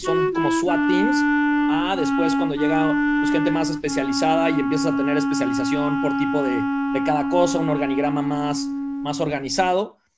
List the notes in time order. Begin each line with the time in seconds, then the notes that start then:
0.03 F#4
0.32 E4
0.64 D4
1.91 C#4
2.53 D4
3.82 C#4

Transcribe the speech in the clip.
son como SWAT teams, a después cuando llega pues, gente más especializada y empiezas a tener especialización por tipo de, de cada cosa, un organigrama más más organizado